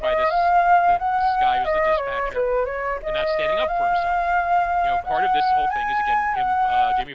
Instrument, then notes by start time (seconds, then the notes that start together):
flute
0.00 D#5
0.30 F5
0.98 F#5
1.64 D#5
1.97 C#5
2.33 B4
2.65 C#5
3.02 D#5
3.67 F5
5.03 F#5
5.70 G#5
6.34 F#5